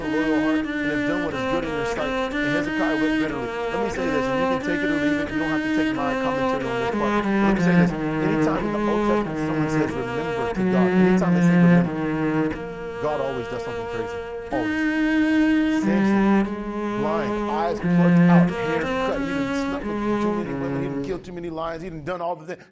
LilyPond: \new Staff \with { instrumentName = "cello" } { \time 4/4 \tempo 4 = 91 dis'4 d'4 c'8 ais8 c'8 d'8 | dis'4 ais4 c'4 d'4 | dis'4 c'4 ais8 gis8 g8 f8 | dis4 gis4 dis4 ais4 |
fis4 f4 dis4 ais4~ | ais2 dis'2 | g4 gis2 f4 | ais8 c'8 cis'4 gis4 cis4 | }